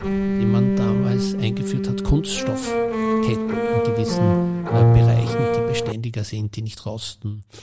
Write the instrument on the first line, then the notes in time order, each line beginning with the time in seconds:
double bass
0.01 G3
2.35 C4
2.63 A#3
2.91 A3
3.52 A#3
4.09 F3
4.69 A#2
5.29 A#3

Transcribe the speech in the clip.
indem man damals eingeführt hat Kunststoffketten in gewissen äh, Bereichen, die beständiger sind, die nicht rosten,